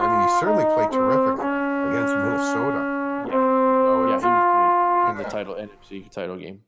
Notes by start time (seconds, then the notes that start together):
0.00 F4
0.44 D#4
0.90 C4
1.41 C#4
3.29 C4
4.21 F4